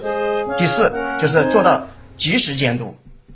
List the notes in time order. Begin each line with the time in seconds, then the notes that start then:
0.00 G#3 G#4 C5 D#5
0.46 C#4 C#5 F5
0.90 A#3 C#4 A#4 F#5
1.34 C4 D#4 C5 G#5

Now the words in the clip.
第四，就是做到及时监督，